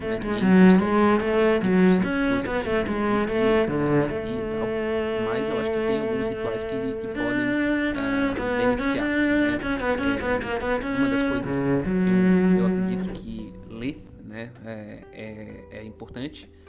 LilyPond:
\new Staff \with { instrumentName = "cello" } { \time 4/4 \tempo 4 = 147 a8 gis8 fis4 gis4 a4 | fis4 cis'4 b8 a8 gis4 | a4 d4 a2~ | a1~ |
a4. d'2 cis'8~ | cis'8 b4 cis'8 d'4. cis'8 | b8 cis'8 b8 ais8 b8 cis'4. | cis4 fis2. | }